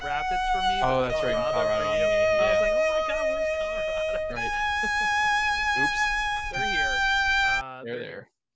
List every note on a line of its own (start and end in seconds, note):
0.00 1.09 F#5
1.09 4.35 D#5
4.35 6.53 G#5
6.53 7.61 G5